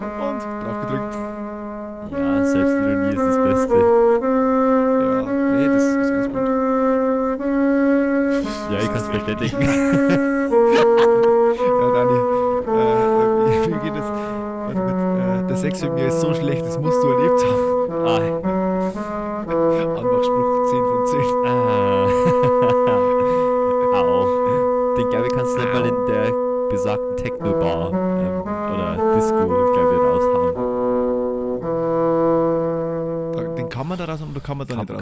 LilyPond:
\new Staff \with { instrumentName = "bassoon" } { \time 4/4 \tempo 4 = 57 gis2 cis'4 c'8 ais8 | c'4 cis'4 c'4 cis'4 | gis4 cis'4 ais4 b4 | a4 gis4 fis4 e4 |
b4 e8 fis8 gis8 e8 b4~ | b1~ | b2 e8 fis8 gis8 a8 | b4 b,4 e2 | }